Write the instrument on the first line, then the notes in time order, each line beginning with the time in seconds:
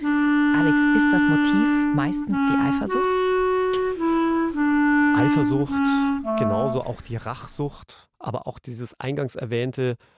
clarinet
0.00 D4
2.27 C#4
2.86 F#4
3.96 E4
4.52 D4
5.66 C#4
6.21 A3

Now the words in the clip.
Alex, ist das Motiv meistens die Eifersucht? Eifersucht, genauso auch die Rachsucht, aber auch dieses eingangs erwähnte